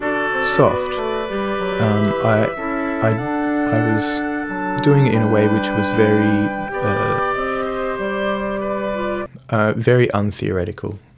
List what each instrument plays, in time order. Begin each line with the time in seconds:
0.00 bassoon D4, clarinet F#4, oboe A4, flute D5
0.32 bassoon C4
0.48 bassoon C#4
0.65 bassoon B3, oboe B4
0.96 bassoon A3
1.28 bassoon G3, clarinet G4
1.59 bassoon F#3
1.93 bassoon E3, flute E5
2.56 bassoon C#4, clarinet E4, oboe A4
3.17 bassoon D4, clarinet D4, flute F#5
4.48 bassoon F#3, flute A5
5.11 bassoon G3, oboe B4, flute G5
6.68 bassoon B3, clarinet G4, oboe D5
7.33 bassoon C4, flute D#5
7.65 oboe C5
7.98 bassoon G3, flute D5
8.60 oboe B4
8.94 clarinet F4